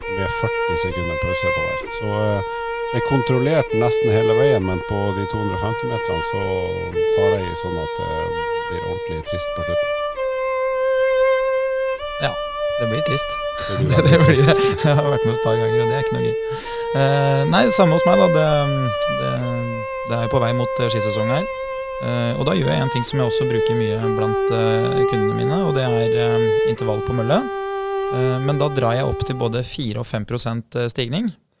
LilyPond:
\new Staff \with { instrumentName = "violin" } { \time 4/4 \tempo 4 = 65 ais'4 c''4 ais'2 | a'4 ais'2~ ais'8 a'8 | ais'2 d''4 c''4~ | c''4 d''2 c''8 g'8 |
a'2 ais'4 c''4 | d''4 c''2.~ | c''8 ais'8 a'4 g'2 | a'4 g'2. | }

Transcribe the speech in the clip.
med 40 sekunder pause på hver. Så uh, det er kontrollert nesten hele veien, men på de 250 meterne så tar jeg i sånn at det blir ordentlig trist på slutten. Ja. Det blir trist. Det blir, det, det blir Jeg har vært med et par ganger, og det er ikke noe gøy. Uh, nei, samme hos meg, da. Det, det, det er jo på vei mot eh, skisesong her. Uh, og da gjør jeg en ting som jeg også bruker mye blant uh, kundene mine, og det er intervall på mølle. men da drar jeg opp til både 4 og 5% stigning.